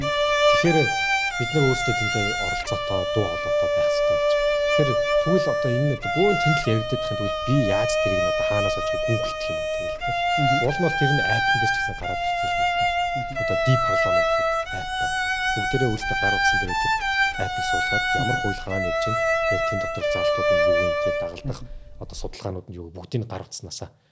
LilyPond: \new Staff \with { instrumentName = "violin" } { \time 4/4 \tempo 4 = 90 d''4 g''4 f''2 | d''1~ | d''4 f''4 dis''2~ | dis''2. f''4 |
g''2 f''2 | e''2 fis''2 | g''4 a''8 g''8 fis''2 | e''2 d''2 | }